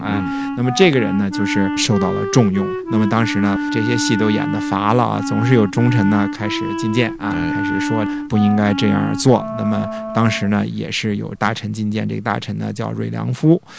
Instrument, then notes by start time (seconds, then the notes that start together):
clarinet
0.00 C#4
0.60 B3
0.90 C#4
1.29 D4
1.88 G4
2.51 F#4
2.83 E4
3.15 D4
5.09 C#4
5.72 D4
6.38 E4
7.18 D4
8.29 B3
8.60 C#4
9.25 A3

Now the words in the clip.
哎，嗯，那么这个人呢，就是受到了重用。那么当时呢，这些戏都演的乏了啊，总是有忠臣呢开始进谏啊哎，开始说不应该这样做。那么当时呢，也是有大臣进谏，这个大臣呢叫瑞良夫。